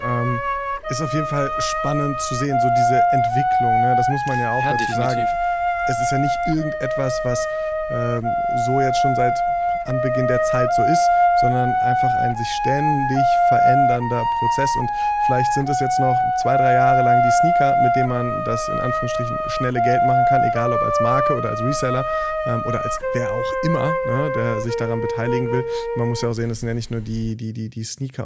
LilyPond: \new Staff \with { instrumentName = "flute" } { \time 4/4 \tempo 4 = 73 cis''4 dis''2 f''4 | fis''4 gis''4 f''2 | dis''2 f''2 | dis''4 f''4 fis''4 gis''4 |
f''4 ais''4 gis''4 fis''4 | f''2 dis''2 | f''4 d''4 dis''2 | c''2 ais'2 | }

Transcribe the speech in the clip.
Ähm, ist auf jeden Fall spannend zu sehen, so diese Entwicklung. Ne? Das muss man ja auch ja, dazu definitiv. sagen. Es ist ja nicht irgendetwas, was so jetzt schon seit Anbeginn der Zeit so ist, sondern einfach ein sich ständig verändernder Prozess. Und vielleicht sind es jetzt noch zwei, drei Jahre lang die Sneaker, mit denen man das in Anführungsstrichen schnelle Geld machen kann, egal ob als Marke oder als Reseller ähm, oder als wer auch immer, ne, der sich daran beteiligen will. Man muss ja auch sehen, es sind ja nicht nur die, die, die, die Sneaker-